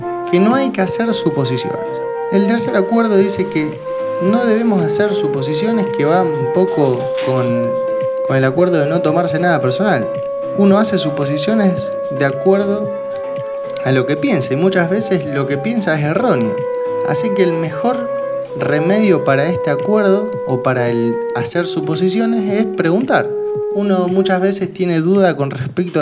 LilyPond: \new Staff \with { instrumentName = "horn" } { \time 4/4 \tempo 4 = 78 f'4 ais'2.~ | ais'4 c''4 gis'4 ais'4~ | ais'4 c''2 cis''4~ | cis''1~ |
cis''1~ | cis''4 b'2 cis''4 | b'2. ais'4 | fis'2 gis'4 fis'4 | }